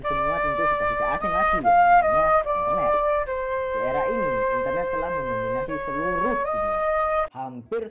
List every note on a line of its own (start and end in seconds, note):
0.03 1.19 D5
1.19 1.60 D#5
1.63 2.02 F5
2.02 2.42 D#5
2.44 3.25 D5
3.26 5.68 C5
5.68 6.45 C#5
6.45 7.26 D#5